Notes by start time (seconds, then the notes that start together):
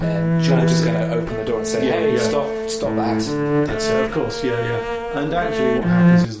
0.00 E3
1.28 A3
2.84 A2
3.26 D3
3.70 A3
4.09 A#3
5.40 A3
5.83 F3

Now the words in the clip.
then George That's is it. going to open the door and say, Yeah, "Hey, yeah. stop, stop that." That's it, of course, yeah, yeah. And actually, what happens is